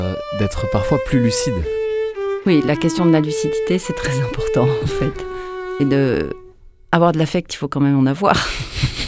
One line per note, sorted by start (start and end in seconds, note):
0.00 0.55 D5
0.55 1.07 C5
1.07 1.62 B4
1.63 2.15 A4
2.15 2.42 G4
2.46 2.73 F#4
2.73 3.25 E4
3.25 3.80 A4
3.82 4.36 B4
4.36 4.87 A4
4.87 5.15 G4
5.15 6.51 F#4